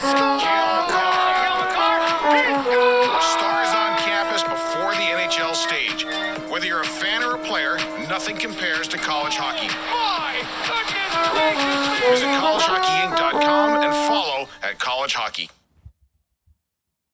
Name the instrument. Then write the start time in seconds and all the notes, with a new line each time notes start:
trombone
0.01 C#4
0.42 E4
0.91 F#4
1.77 E4
2.23 D4
2.46 C#4
2.64 B3
3.14 E4
5.80 D#4
11.10 E4
11.35 D#4
11.55 C#4
12.00 B3
12.21 C#4
12.42 D#4
12.58 E4
12.69 F#4
13.11 E4
13.34 D4